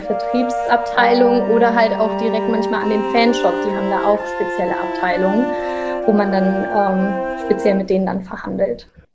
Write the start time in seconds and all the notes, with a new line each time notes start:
0.00 A#3 A#4 D5 F5
0.93 G3 G5
1.39 A#5
1.85 G4
2.81 C4 C5
3.24 D4
3.70 E4
4.16 F4 A5
4.65 E4
5.08 D4 D5
5.57 C4
6.01 A#3 G5
6.94 C4 E4 C5
7.40 A#4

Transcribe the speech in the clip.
Vertriebsabteilung oder halt auch direkt manchmal an den Fanshop. Die haben da auch spezielle Abteilungen, wo man dann ähm, speziell mit denen dann verhandelt.